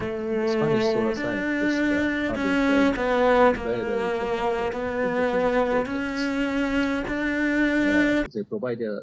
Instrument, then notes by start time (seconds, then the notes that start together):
cello
0.00 A3
1.16 D4
2.35 C#4
2.96 B3
3.55 A#3
4.72 B3
5.86 C#4
7.07 D4